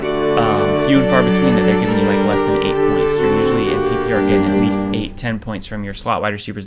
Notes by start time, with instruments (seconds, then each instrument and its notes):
0.00 cello D3, viola A3, violin F#4 D5
0.93 cello F#3, viola D4, violin A4
1.85 cello G3, violin A#4
2.30 cello D3, violin G4
2.74 violin A4
3.17 viola C4, violin F#4
3.65 viola A#3, violin G4
4.12 cello G2, violin D4